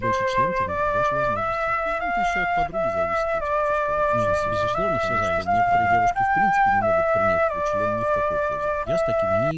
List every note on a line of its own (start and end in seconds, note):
0.01 0.68 C5
0.68 1.36 D5
1.36 2.00 E5
2.00 2.68 F5
2.72 3.40 E5
3.40 4.74 D5
4.74 5.42 E5
5.45 6.13 F5
6.14 6.81 G5
6.81 7.48 E5
7.48 8.85 D5
8.85 9.51 E5